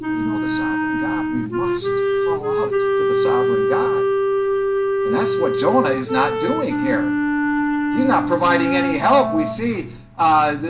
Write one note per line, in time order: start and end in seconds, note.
0.00 1.47 D#4
1.49 1.79 F4
1.81 2.40 G4
2.40 2.69 G#4
2.70 6.05 G4
6.05 6.64 A4
6.67 8.42 D4
8.42 8.98 C#4
8.98 9.57 A3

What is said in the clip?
know the sovereign God, we must call out to the sovereign God. And that's what Jonah is not doing here. He's not providing any help. We see, uh,